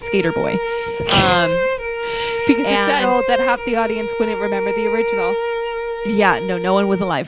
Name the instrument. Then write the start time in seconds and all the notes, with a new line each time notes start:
violin
0.01 A#4
1.19 C5
1.78 A#4
2.97 C5
3.56 A#4